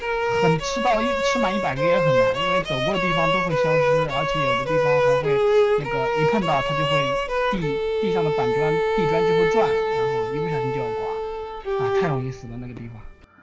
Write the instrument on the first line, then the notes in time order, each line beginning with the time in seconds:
violin
0.00 A#4
0.59 C#5
1.76 C5
2.34 C#5
2.65 D#5
2.93 C#5
3.49 B4
4.09 C#5
4.65 B4
5.23 G#4
5.84 A#4
6.41 C#5
7.28 B4
7.61 A4
11.63 G4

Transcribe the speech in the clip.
很吃到一吃满一百个也很难，因为走过的地方都会消失，而且有的地方还会那个一碰到它就会地地上的板砖地砖就会转，然后一不小心就要刮，啊，太容易死了那个地方。